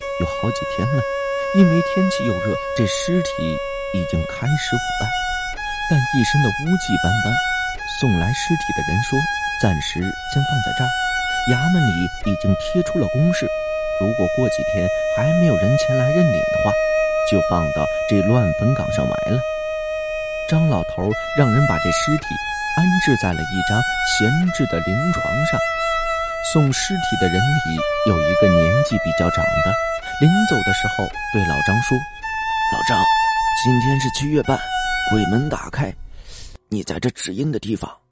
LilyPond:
\new Staff \with { instrumentName = "violin" } { \time 4/4 \tempo 4 = 54 cis''1 | fis''4 gis''4 fis''4 gis''4~ | gis''4 fis''2 dis''4~ | dis''1~ |
dis''2. e''4 | gis''4 fis''4 e''2 | fis''4 d''4 e''4 fis''4 | gis''4 a''2 fis''4 | }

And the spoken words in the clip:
有好几天了，因为天气又热，这尸体已经开始腐烂，但一身的污迹斑斑。送来尸体的人说：“暂时先放在这儿，衙门里已经贴出了公示，如果过几天还没有人前来认领的话，就放到这乱坟岗上埋了。”张老头让人把这尸体安置在了一张闲置的灵床上。送尸体的人里有一个年纪比较长的，临走的时候对老张说：“老张，今天是七月半，鬼门打开。”你在这指阴的地方